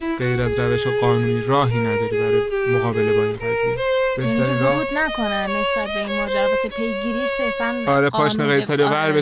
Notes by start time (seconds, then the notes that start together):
0.00 E4
0.20 F#4
0.44 G#4
1.69 A#4
2.11 G#4
2.50 G4
2.93 G#4
3.39 A#4
3.76 C5
4.20 C#5
5.05 D#5
5.45 C#5
5.85 D#5
6.06 C#5
6.26 C5
6.70 C#5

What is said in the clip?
غیر از روش قانونی راهی نداری برای مقابله با این قضیه. یعنی که ورود نکنن نسبت به این ماجرا. واسه پیگیریش صرفا آره پاشنه قیصری ور آره.